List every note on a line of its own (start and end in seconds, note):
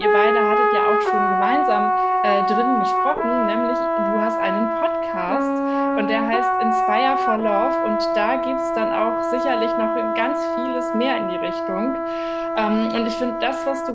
0.00 1.05 G#4
1.05 3.16 F#4
3.17 5.28 E4
5.28 6.32 C#4
6.32 7.37 F#4
7.38 13.94 E4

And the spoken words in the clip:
ihr beide hattet ja auch schon gemeinsam äh, drinnen gesprochen, nämlich du hast einen Podcast und der heißt Inspire for Love und da gibt's dann auch sicherlich noch ganz vieles mehr in die Richtung. Ähm, und ich finde das, was du